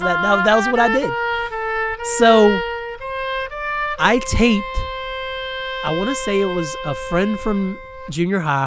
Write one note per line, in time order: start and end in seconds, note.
0.00 0.48 F4
0.48 0.73 G4
0.74 0.99 A4
1.00 1.50 A#4
1.50 1.98 A4
1.98 2.98 A#4
3.00 3.50 C5
3.50 3.97 D5
3.97 8.10 C5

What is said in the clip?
That, that that was what I did. So I taped. I want to say it was a friend from junior high.